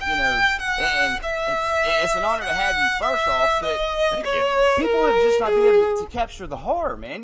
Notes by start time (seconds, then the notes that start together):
0.00 G5
0.59 F#5
1.22 E5
2.41 F#5
3.01 E5
3.62 D#5
4.24 C#5
4.82 A#4
5.45 G#4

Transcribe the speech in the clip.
You know, and, it's an honor to have you. First off, but Thank you. people have just not been able to, to capture the horror, man.